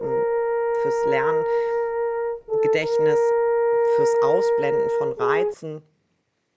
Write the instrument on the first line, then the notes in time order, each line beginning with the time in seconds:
horn
0.00 A#4
2.48 A4
2.80 A#4
5.18 G#4